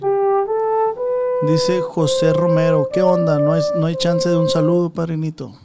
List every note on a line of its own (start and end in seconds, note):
0.01 0.46 G4
0.46 0.95 A4
0.96 1.93 B4
1.97 2.91 C5
2.91 3.88 D5
3.91 4.85 C5